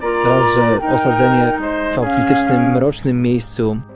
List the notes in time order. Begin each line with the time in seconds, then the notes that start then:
0.00 A#3 F4 D5 A#5
0.78 D#4 A#4 G5
1.18 D#3
1.58 G#3 C5 D#5
2.00 C#4 G#4 F5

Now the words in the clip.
raz, że osadzenie w autentycznym, mrocznym miejscu